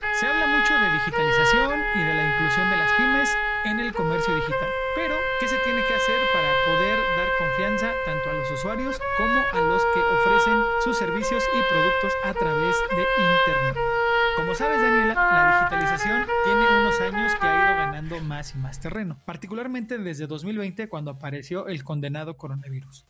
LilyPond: \new Staff \with { instrumentName = "oboe" } { \time 4/4 \tempo 4 = 107 gis'2 ais'4 gis'4~ | gis'2. ais'4 | c''1~ | c''1 |
cis''4 ais'2. | c''2 ais'4 c''4~ | c''8 ais'4. a'4 f'4 | g'8 gis'8 ais'4. gis'8 g'4 | }